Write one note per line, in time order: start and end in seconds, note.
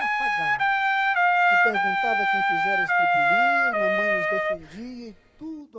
0.00 0.57 G#5
0.59 1.15 G5
1.15 1.72 F5
1.73 2.88 G5
2.88 3.72 F5
3.72 4.58 D#5